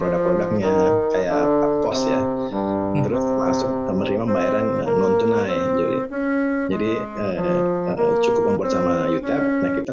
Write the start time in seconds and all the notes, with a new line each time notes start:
0.00 F3
0.61 D#3
1.28 D3
1.89 C3
2.50 G2
3.10 C3
4.26 C4
4.85 A#3
5.46 C4
6.10 C#4
6.70 G#3
7.36 F3
7.96 A#3
8.62 C4
9.21 C#4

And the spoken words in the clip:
produk-produknya kayak pos ya. Hmm. Terus masuk uh, menerima pembayaran uh, non tunai, Juli. Jadi uh, uh, cukup membuat sama UTAP. Nah kita